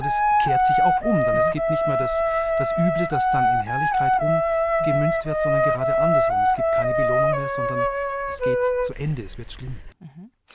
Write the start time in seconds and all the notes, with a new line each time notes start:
0.00 G#5
0.47 F#5
1.01 D#5
1.56 E5
3.09 F#5
3.66 G#5
3.91 F#5
4.18 E5
5.24 D#5
5.78 E5
6.29 F#5
6.56 E5
6.83 D#5
7.33 C#5
8.39 B4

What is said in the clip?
das kehrt sich auch um. Dann mhm. es gibt nicht mehr das, das Üble, das dann in Herrlichkeit umgemünzt wird, sondern gerade andersrum. Es gibt keine Belohnung mehr, sondern es geht zu Ende, es wird schlimm. Mhm.